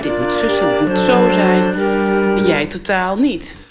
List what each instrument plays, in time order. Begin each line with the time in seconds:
0.00 cello A#3 D4, saxophone F4, clarinet D5
0.43 saxophone G4
0.86 cello F#3, saxophone A4, clarinet C5
1.73 cello G3, saxophone G4, clarinet A#4